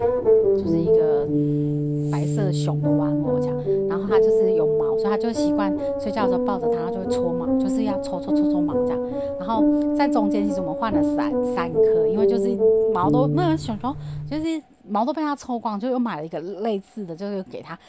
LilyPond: \new Staff \with { instrumentName = "tuba" } { \time 4/4 \tempo 4 = 143 b8 a8 g8 e8 a4 d4~ | d2~ d8. d'4 b16~ | b8. g4 a2~ a16~ | a8. d'4 cis'4 b4 ais16~ |
ais8. b4 c'4 cis'4 d'16~ | d'8. b4 cis'4 d'4~ d'16~ | d'4 cis'4 d'4 b4 | a4 g4 a4 d4 | }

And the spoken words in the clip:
就是一个。白色熊的玩偶这样，然后它就是有毛，所以它就习惯睡觉的时候抱着它，它就会搓毛，就是要搓搓搓搓毛这样。然后在中间，其实我们换了三三颗，因为就是毛都那个熊熊就是毛都被它抽光，就又买了一个类似的，就是给它。